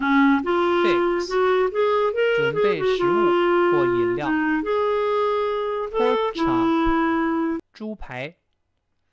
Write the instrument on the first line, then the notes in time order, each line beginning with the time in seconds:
clarinet
0.00 C#4
0.43 F4
1.27 F#4
1.71 G#4
2.13 A#4
2.53 G#4
2.77 F#4
2.97 F4
4.20 D#4
4.62 G#4
5.91 A4
6.35 E4